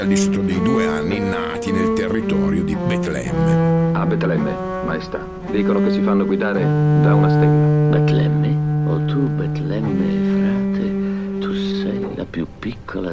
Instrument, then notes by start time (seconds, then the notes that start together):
double bass
0.00 G3
0.57 A3
1.13 A#3
1.66 A3
2.20 G3
2.74 F3
3.30 E3
4.38 F#3
5.46 G3
6.58 D3
9.85 G3